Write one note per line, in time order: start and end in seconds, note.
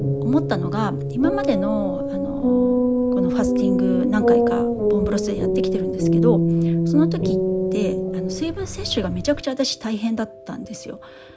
0.00 1.20 C#3
1.22 2.42 C#4
2.42 4.20 B3
4.20 4.77 A#3
4.77 5.37 G#3
5.40 5.98 F#3
5.98 7.18 E3
7.21 8.41 F#3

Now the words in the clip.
思ったのが今までのあのこのファスティング何回かボンブロスでやってきてるんですけどその時ってあの水分摂取がめちゃくちゃ私大変だったんですよ。